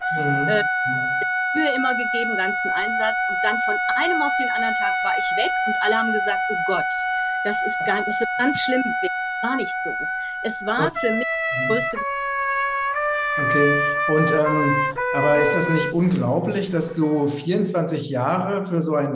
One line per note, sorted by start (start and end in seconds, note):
0.00 10.95 F#5
10.95 11.95 E5
11.95 12.93 C#5
12.93 14.43 D5
14.44 14.94 C5
14.95 15.95 B4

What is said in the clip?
Mhm. Äh, Mühe immer gegeben, ganzen Einsatz. Und dann von einem auf den anderen Tag war ich weg und alle haben gesagt, oh Gott, das ist ganz, das wird ganz schlimm. War nicht so. Es war für mich größte Okay, und ähm, aber ist das nicht unglaublich, dass du 24 Jahre für so einen